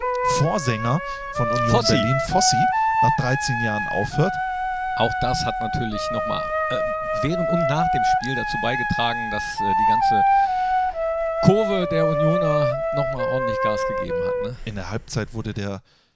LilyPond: \new Staff \with { instrumentName = "flute" } { \time 4/4 \tempo 4 = 132 b'4 cis''2 d''4 | e''4 fis''4 a''4 gis''4~ | gis''4 fis''2.~ | fis''4 dis''2. |
e''4 fis''4 gis''2~ | gis''4 a''4 g''4 fis''4 | e''2 d''2 | e''4 c''2 b'4 | }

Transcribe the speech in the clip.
Vorsänger von Union Fossi. Berlin, Fossi, nach 13 Jahren aufhört. Auch das hat natürlich nochmal äh, während und nach dem Spiel dazu beigetragen, dass äh, die ganze Kurve der Unioner nochmal ordentlich Gas gegeben hat. Ne? In der Halbzeit wurde der